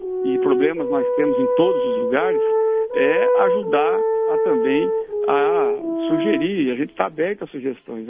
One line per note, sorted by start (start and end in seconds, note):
0.00 0.72 F#4
0.76 2.17 B4
2.17 2.89 A4
2.89 3.62 B4
3.62 5.06 A4
5.08 5.78 G#4
5.78 6.50 E4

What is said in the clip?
e problemas nós temos em todos os lugares, é ajudar a também a sugerir, a gente está aberto a sugestões.